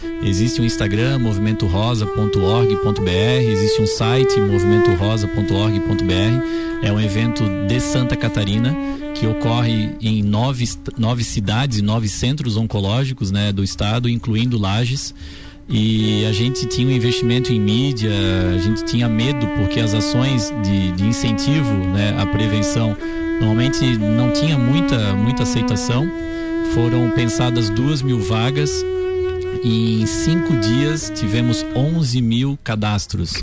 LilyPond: \new Staff \with { instrumentName = "viola" } { \time 4/4 \tempo 4 = 60 e'2 g'4 a'4 | g'8 f'8 e'2 d'4~ | d'8 cis'8 d'4 cis'2~ | cis'1 |
fis'2 e'4 d'4~ | d'4 cis'4 d'4 e'4 | d'8 cis'8 b4 e'2 | fis'2 e'4 dis'4 | }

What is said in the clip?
Existe um Instagram, movimentorosa.org.br, existe um site, movimentorosa.org.br. É um evento de Santa Catarina que ocorre em nove, nove cidades e nove centros oncológicos né, do estado, incluindo Lages e a gente tinha um investimento em mídia, a gente tinha medo porque as ações de, de incentivo né, à prevenção normalmente não tinha muita, muita aceitação. Foram pensadas duas mil vagas e em cinco dias tivemos 11 mil cadastros.